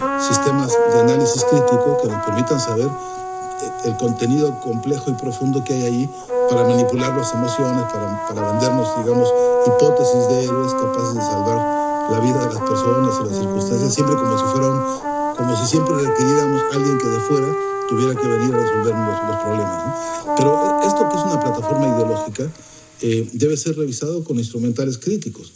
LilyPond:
\new Staff \with { instrumentName = "trombone" } { \time 4/4 \tempo 4 = 86 cis'4 ais4 b4 e'4 | fis'1~ | fis'4 b4 e'2 | dis'4 b2 c'4 |
d'2 c'4 g4 | c'4. d'8 e'8 c'8 a'4 | g'2 gis'8 a'8 e'4~ | e'4 d'2 dis'4 | }